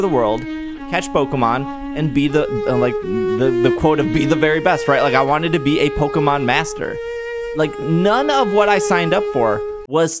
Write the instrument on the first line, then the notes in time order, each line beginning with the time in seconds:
viola
0.00 D#4
0.77 C#4
2.29 G#4
3.02 F#4
3.41 F4
3.79 D#4
4.53 A#4
5.31 G#4
6.84 A#4
7.60 G#4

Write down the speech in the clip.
the world, catch Pokemon, and be the uh, like the the quote of be the very best, right? Like I wanted to be a Pokemon master. Like none of what I signed up for was